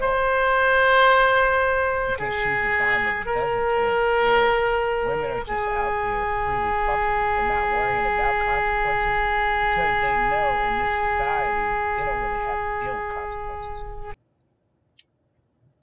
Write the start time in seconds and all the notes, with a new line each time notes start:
0.00 C5
2.18 G#4
3.25 A#4
5.47 G#4